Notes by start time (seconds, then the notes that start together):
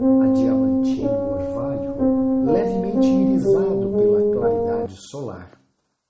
0.00 C4
1.01 C#4
1.98 C4
2.46 A#3
2.94 C4
3.43 G3
3.91 G#3
4.40 A#3